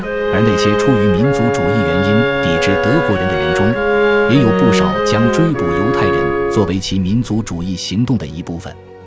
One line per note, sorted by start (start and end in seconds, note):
0.00 1.19 G#3
0.00 3.13 G#4
0.00 1.18 C5
0.00 1.21 D#5
1.18 2.53 C#3
1.18 4.89 C#5
1.18 3.13 F5
2.53 3.13 B3
3.13 3.73 A#3
3.13 3.73 F#4
3.13 3.73 F#5
3.73 4.34 G#3
3.73 4.30 G#4
3.73 4.34 F5
4.30 4.93 F#3
4.30 4.89 A#4
4.30 5.53 D#5
4.90 5.50 G#3
4.90 5.20 G#4
4.90 5.49 C5
5.20 5.50 F#4
5.50 6.68 C#3
5.50 6.72 F4
5.50 6.72 G#4
5.50 6.72 C#5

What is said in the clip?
而那些出于民族主义原因抵制德国人的人中，也有不少将追捕犹太人作为其民族主义行动的一部分。